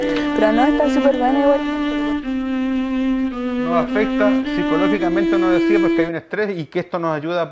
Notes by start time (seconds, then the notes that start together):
0.00 D4
0.82 C4
1.11 D4
2.23 C4
3.31 B3
3.88 C4
4.44 D4
4.99 E4